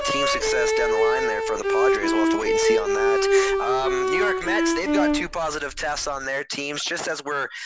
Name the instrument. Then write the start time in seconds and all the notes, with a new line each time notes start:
violin
0.00 C#5
0.40 A4
1.62 G4
2.02 E4
2.44 A4
2.84 G4
3.82 F#4
4.44 E4
4.83 D4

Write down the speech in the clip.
team success down the line there for the Padres. We'll have to wait and see on that. Um, New York Mets, they've got two positive tests on their teams, just as we're